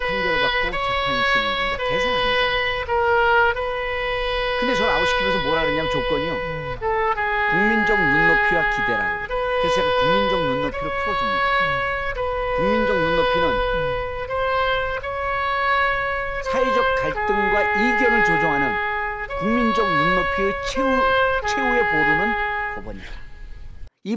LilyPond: \new Staff \with { instrumentName = "oboe" } { \time 4/4 \tempo 4 = 84 b'4 cis''4. b'4. | ais'4 b'2.~ | b'4. a'8 gis'2~ | gis'4 b'2 cis''4~ |
cis''4 b'2. | c''4 cis''2 c''4 | gis'2. cis''4~ | cis''4 c''4 gis'2 | }